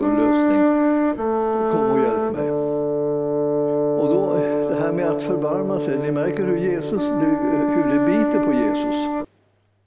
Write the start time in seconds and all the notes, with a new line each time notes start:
0.00 D4
1.16 A3
2.32 D3
6.94 D4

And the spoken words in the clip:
och en lösning. Kom och hjälp mig. Och då, det här med att förbarma sig, ni märker hur, Jesus, hur det biter på Jesus.